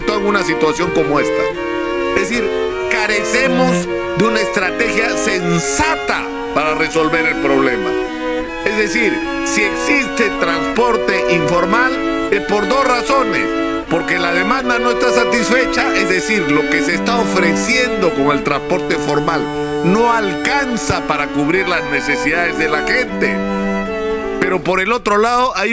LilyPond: <<
  \new Staff \with { instrumentName = "violin" } { \time 4/4 \tempo 4 = 78 ais'4. c''8 cis''4 dis''4~ | dis''4 cis''4 dis''4 f''4 | fis''2. gis''4~ | gis''4 fis''8 e''8 d''4 e''4 |
fis''4 e''4 fis''4 d''4 | e''4 fis''4 e''2 | fis''1 | g''4 fis''4 e''2 | }
  \new Staff \with { instrumentName = "violin" } { \time 4/4 f'4 g'8 a'8 ais'4 a'8 ais'8 | c''4 ais'4 gis'2 | ais'4 b'2. | cis''2 b'4. a'8~ |
a'2 cis''4 b'4~ | b'8 a'4. b'4 a'4~ | a'1 | b'4 fis'4 b'4 a'8 g'8 | }
  \new Staff \with { instrumentName = "viola" } { \time 4/4 d'4 dis'4 f'4 fis'4 | f'2 dis'4 cis'4~ | cis'4 dis'8 e'8 fis'8 dis'8 e'4~ | e'4 cis'4 fis'4 e'4 |
d'4 e'4 cis'4 fis'4 | e'4 d'8 cis'8 d'4 cis'4 | d'1~ | d'2. cis'4 | }
  \new Staff \with { instrumentName = "cello" } { \time 4/4 ais4 dis4 dis'8 cis'8 c'8 ais8 | a8 f8 ais4 c'4 cis'4 | ais4 b8 cis'8 dis'8 b8 e'8 dis'8 | cis'8 b8 ais4 b4 cis'4 |
d'4 cis'4 ais4 b4 | cis'4 d'4 g4 a4 | d2 d'4 cis'4 | b4 a4 g4 a4 | }
>>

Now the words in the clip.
todo en una situación como esta. Es decir, carecemos de una estrategia sensata para resolver el problema. Es decir, si existe transporte informal es por dos razones. Porque la demanda no está satisfecha, es decir, lo que se está ofreciendo con el transporte formal no alcanza para cubrir las necesidades de la gente pero por el otro lado hay